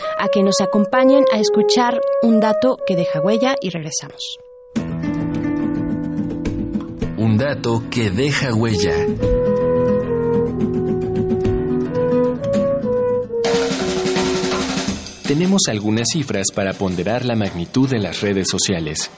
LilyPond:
\new Staff \with { instrumentName = "horn" } { \time 4/4 \tempo 4 = 131 dis''8 cis''4. c''4 gis'4 | cis''4 dis''4 cis''2 | b'1~ | b'1~ |
b'2. gis'4 | b'2 ais'4 fis'4~ | fis'2 b'4 cis''4 | b'4 ais'4 fis'2 | }